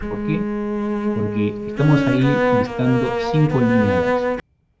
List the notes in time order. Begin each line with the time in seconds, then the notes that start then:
0.01 G#3
1.76 C#4
2.22 B3
2.66 A#3
3.50 B3